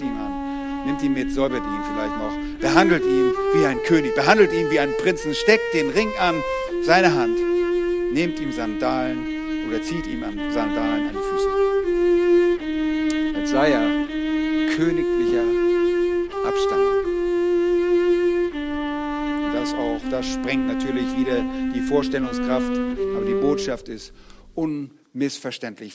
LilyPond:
\new Staff \with { instrumentName = "viola" } { \time 4/4 \tempo 4 = 81 cis'2 d'4. e'8 | fis'8 g'8 a'2 ais'4 | c''4 f'2 dis'4~ | dis'2 d'4 g'4 |
f'4 dis'4 d'4 dis'4 | f'2 g'4 f'4~ | f'4 d'2 c'4~ | c'2 b4 g4 | }